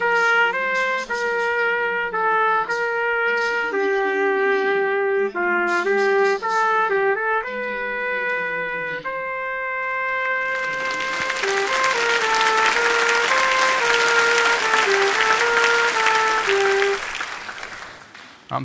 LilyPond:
\new Staff \with { instrumentName = "trumpet" } { \time 4/4 \tempo 4 = 113 ais'4 c''4 ais'2 | a'4 ais'2 g'4~ | g'2 f'4 g'4 | a'4 g'8 a'8 b'2~ |
b'4 c''2.~ | c''4. g'8 c''8 ais'8 a'4 | ais'4 c''4 ais'4. a'8 | g'8 a'8 ais'4 a'4 g'4 | }